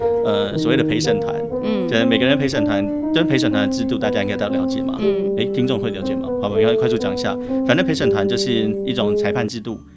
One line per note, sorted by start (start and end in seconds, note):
0.00 0.49 A#3
0.51 1.01 D#3
1.04 1.50 A#3
1.50 1.97 B3
1.97 2.48 C4
2.54 3.02 D4
3.02 3.50 D#4
3.50 4.00 C4
4.00 4.48 B3
4.48 4.98 C4
5.01 6.01 G3
6.01 6.25 C4
6.25 6.50 B3
6.52 6.99 A3
6.99 7.47 B3
7.47 7.97 C4
8.00 8.99 G3
8.99 9.48 G#3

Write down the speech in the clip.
呃所谓的陪审团，嗯，就是每个人陪审团跟陪审团的制度，大家应该都了解嘛，嗯，诶，听众会了解吗？好吧，我应该快速讲一下，反正陪审团就是一种裁判制度。